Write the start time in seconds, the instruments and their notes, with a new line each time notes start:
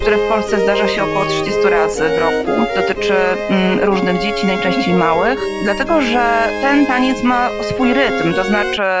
0.00 tuba G#3, horn G#4, viola C5, violin D#5
0.48 tuba G3, viola A#4, horn A#4
0.71 viola C5
0.96 tuba D#3, horn G#4, viola C#5
1.24 horn G4
1.44 tuba G#3, horn G#4, viola C5
1.94 tuba A#3, horn C#4, viola A#4, violin F#5
2.19 tuba C4, horn D#4
2.42 tuba C#4, horn F4, viola G#4, violin F5
2.69 horn G4, viola A#4
2.92 tuba G#3, horn G#4, viola C5, violin D#5
3.89 tuba C#4, viola C#5, violin F5
4.62 tuba C4
4.86 tuba A#3, horn A#4
5.13 tuba G#3
5.35 tuba G3, horn D#4, violin A#5
5.86 tuba G#3, viola C5, violin G#5
7.28 horn G#4, violin D#5
7.78 tuba C#4, viola C#5, violin F5
8.07 tuba C4
8.29 tuba A#3, horn F#4, violin F#5
8.53 viola C5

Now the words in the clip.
które w Polsce zdarza się około 30 razy w roku. Dotyczy mm, różnych dzieci, najczęściej małych, dlatego że ten taniec ma swój rytm, to znaczy